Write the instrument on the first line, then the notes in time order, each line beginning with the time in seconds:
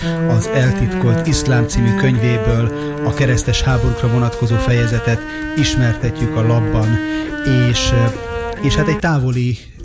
cello
0.01 E3
0.42 A3
0.65 G3
0.86 F#3
1.05 E3
1.28 D3
1.71 G3
2.15 A3
2.57 D3
3.44 A#3
4.49 C4
4.74 D4
4.93 A#3
5.14 D#4
6.02 D#3
6.84 D#4
7.29 D4
7.72 C4
8.13 A#3
8.57 G#3